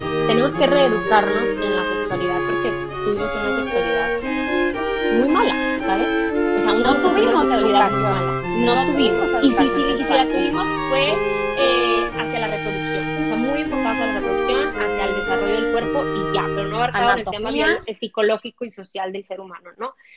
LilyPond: <<
  \new Staff \with { instrumentName = "oboe" } { \time 4/4 \tempo 4 = 114 dis''4 cis''2 c''4 | cis''4. dis''8 f''4 g''4 | gis''4 g''4 gis''4 g''4 | f''2 e''2 |
a''4 f''4 d''4 g''8 gis''8 | ais''4 gis''2 g''4~ | g''2 gis''4 g''4 | f''2 dis''2 | }
  \new Staff \with { instrumentName = "viola" } { \time 4/4 g'4 gis'4 ais'4 gis'4~ | gis'2 cis''2 | c''4 ais'4 c''4 a'4~ | a'4 g'2 c''4~ |
c''2 ais'2 | dis''8 cis''8 c''4 d''4 ais'4~ | ais'2 c''4 g'4 | c''4 ais'2. | }
  \new Staff \with { instrumentName = "viola" } { \time 4/4 ais4 f'4 dis'2 | f'4. fis'8 gis'4 ais'4 | dis'8 f'8 g'8 f'8 dis'4 e'4 | f'4 d'4 c'4 g'4 |
f'2. dis'8 f'8 | g'2 f'4 dis'4~ | dis'1~ | dis'4 d'4 g'2 | }
  \new Staff \with { instrumentName = "tuba" } { \time 4/4 dis4 f4 g4 gis4 | cis2 cis'8 c'8 ais4 | c'8 d'8 dis'8 d'8 c'4 cis'4 | d'4 b4 c'4 c4 |
f4 a4 ais4 dis'4 | dis4 gis4 ais4 dis4~ | dis4 dis'4 c'4 ais4 | gis4 ais4 dis2 | }
>>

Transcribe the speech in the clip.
tenemos que reeducarnos en la sexualidad porque tuvimos una sexualidad muy mala, ¿sabes? O sea, una no tuvimos sexualidad muy mala. No, tuvimos. y, si, si, si, la tuvimos fue eh, hacia la reproducción, o sea, muy enfocada hacia la reproducción, hacia el desarrollo del cuerpo y ya, pero no abarcado en el tema psicológico y social del ser humano, ¿no?